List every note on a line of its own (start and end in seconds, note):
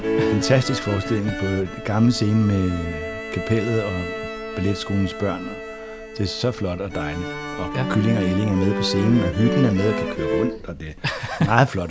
0.00 0.39 A2
0.00 0.61 C#4
0.00 0.40 E4
0.00 0.41 A4
0.39 0.60 A3
0.39 8.51 A4
0.39 1.22 E5
0.62 0.82 B3
0.62 0.84 D4
0.83 1.02 C#4
0.83 1.01 E4
1.01 1.22 A3
1.01 1.22 C#4
1.22 1.63 D4
1.22 1.65 D4
1.22 1.64 F#5
1.64 6.90 A3
1.64 6.91 C#4
1.64 6.89 E5
6.89 7.71 D3
6.89 8.93 D4
6.89 7.70 F#5
7.72 8.53 F#3
7.72 8.51 D5
8.51 8.93 G3
8.51 9.36 G4
8.51 9.12 B4
8.93 9.13 F#3
8.93 9.32 E4
9.13 9.34 E3
9.13 9.33 C5
9.32 9.74 F#3
9.32 9.72 D4
9.32 9.75 A4
9.32 9.73 D5
9.74 10.14 G#3
9.74 10.16 B3
9.74 10.16 B4
9.74 10.05 E5
10.05 10.15 D5
10.15 10.57 A3
10.15 10.56 E4
10.15 10.56 A4
10.15 10.56 C5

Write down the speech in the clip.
fantastisk forestilling på det gamle scene med kapellet og balletskolens børn. Det er så flot og dejligt. Og Ja. Kylling og Elling er med på scenen, og hytten er med og kan køre rundt, og det er meget flot.